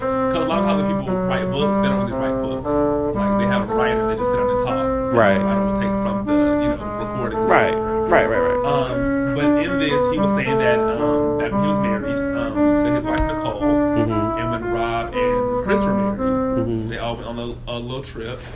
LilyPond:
\new Staff \with { instrumentName = "bassoon" } { \time 4/4 \tempo 4 = 115 c'4 g4 fis4 g4 | c4 d4 g4 a4 | b4 c'4 g2 | d'4 gis4 a2 |
b4 cis'4 d'8 cis'8 b8 g8 | a4 d4 g4 cis'4 | d'4 dis'4 d'4 e'4 | f'4 b4 g4 c'4 | }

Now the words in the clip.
Because a lot of times when people write books, they don't really write books. Like they have a writer and they just sit down and talk. And Right. The writer will take from the you know recording. right, right, right, right. Um, but in this, he was saying that um, back when he was married um, to his wife Nicole, Mhm. and when Rob and Kris were married, Mhm. they all went on a, a little trip